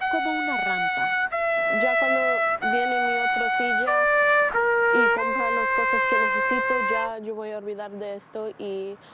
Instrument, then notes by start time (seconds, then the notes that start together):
trumpet
0.00 F#5
1.30 E5
2.61 F#5
3.86 D5
4.54 A#4
5.17 C5